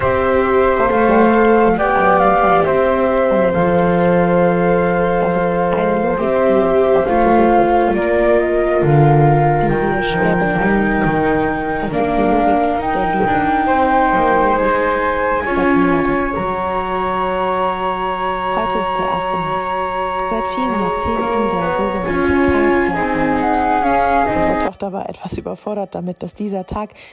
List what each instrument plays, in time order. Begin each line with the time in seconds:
0.00 double bass C4, viola G4, flute C5 E5
0.88 double bass A3, viola A4, flute F5
1.76 double bass B3, viola G4, flute D5 G5
2.18 flute F5
2.64 double bass C4, flute C5 E5
3.53 double bass F3, viola A4, flute F5
6.16 double bass C4, viola G4, flute E5
7.04 double bass A3, viola F4, flute F5
7.93 double bass A#3, flute A#4 D5
8.39 flute D#5
8.82 double bass D3, flute F5
9.69 double bass D#3, flute G5
10.12 double bass F3, viola D#4
10.38 viola D4
10.58 double bass G3, viola D#4
11.05 double bass D#3
11.91 double bass A#3, viola D4, flute F5
12.76 double bass D#4, viola D#4, flute G5
13.26 double bass D4
13.66 double bass C4, flute C5
14.15 double bass A#3
14.55 double bass G#3, flute G#5
15.44 double bass C#4, viola F4, flute C#5
16.32 double bass F#3, viola F#4, flute A#5
20.72 double bass G#3
21.21 double bass A#3
21.60 double bass B3
22.04 double bass C#4, viola F4, flute G#5
22.93 double bass C4, viola D#4, flute G#4
23.39 flute F#5
23.80 double bass C#4, viola C#4, flute F5
24.25 double bass C4, viola D#4, flute D#5